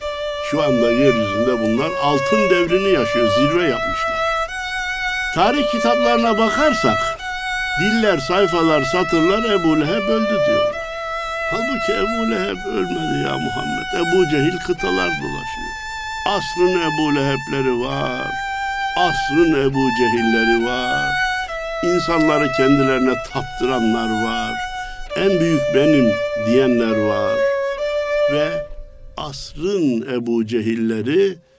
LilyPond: \new Staff \with { instrumentName = "violin" } { \time 4/4 \tempo 4 = 67 d''2 cis''4 d''4 | e''4 fis''4 d''4 e''4 | fis''4 e''2 d''4 | e''2 fis''2~ |
fis''8 g''8 a''2. | g''2 a''8 g''8 fis''4 | e''2 fis''2 | d''2 cis''4 d''4 | }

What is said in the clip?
Şu anda yeryüzünde bunlar altın devrini yaşıyor, zirve yapmışlar. Tarih kitaplarına bakarsak, diller, sayfalar, satırlar Ebu Leheb öldü diyorlar. Halbuki Ebu Leheb ölmedi ya Muhammed. Ebu Cehil kıtalar dolaşıyor. Asrın Ebu Leheb'leri var. Asrın Ebu Cehilleri var. İnsanları kendilerine taptıranlar var. En büyük benim diyenler var. Ve asrın Ebu Cehilleri